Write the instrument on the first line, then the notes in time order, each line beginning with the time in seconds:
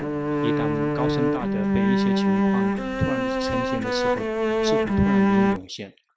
cello
0.00 D3
1.40 G3
2.77 C4
3.82 B3
4.17 A3
4.88 G3